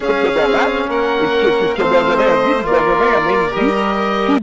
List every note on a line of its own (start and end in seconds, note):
0.00 0.40 C#4
0.00 1.77 C#4
0.00 0.88 G#4
0.00 0.90 F5
0.40 0.84 C4
0.88 1.76 A#3
0.88 1.77 A#4
0.88 1.74 F#5
1.74 2.65 A3
1.74 2.61 C4
1.74 2.65 C5
1.74 2.17 F5
2.17 2.61 D#5
2.61 3.53 A#3
2.61 3.50 F4
2.61 4.38 A#4
2.61 3.54 D5
3.51 4.38 G3
3.51 4.38 G4
3.51 4.38 D#5